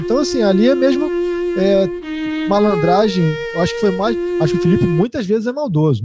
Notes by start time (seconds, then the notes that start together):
0.00 F4
2.02 D#4
2.54 G#4
3.03 A#4
4.05 F4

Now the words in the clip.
Então, assim, ali é mesmo é, malandragem, eu acho que foi mais. Acho que o Felipe muitas vezes é maldoso.